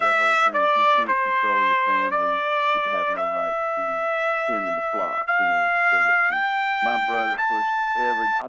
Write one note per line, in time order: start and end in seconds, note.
0.00 0.52 E5
0.53 1.05 D5
1.07 2.11 C5
2.11 3.16 D5
3.16 5.27 E5
5.27 6.32 F5
6.32 7.37 G5
7.37 8.42 A5